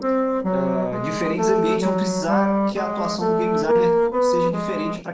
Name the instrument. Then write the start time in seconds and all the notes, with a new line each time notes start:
bassoon
0.00 C4
0.43 F#3
0.91 G#3
1.36 A3
1.80 F#3
2.27 G3
2.74 G#3
3.19 A3
3.66 A#3
4.11 B3
4.51 G#3